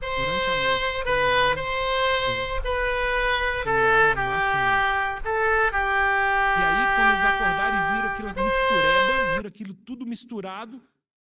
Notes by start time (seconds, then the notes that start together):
0.02 C5
1.05 B4
1.56 C5
2.64 B4
3.65 A4
4.15 G4
5.24 A4
5.71 G4
8.36 C5